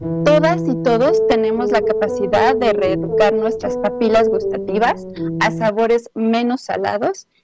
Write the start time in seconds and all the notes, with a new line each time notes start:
0.00 E3
1.06 A3
1.56 G#3
1.81 A3
2.07 B3
2.33 A3
2.59 G#3
2.85 E3
3.08 A3
3.63 B3
4.15 A3
4.40 G3
4.66 F#3
5.16 E3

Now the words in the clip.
Todas y todos tenemos la capacidad de reeducar nuestras papilas gustativas a sabores menos salados